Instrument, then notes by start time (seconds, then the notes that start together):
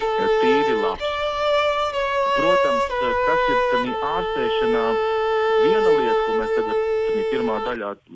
violin
0.00 A4
0.99 D5
1.93 C#5
2.89 B4
3.85 A4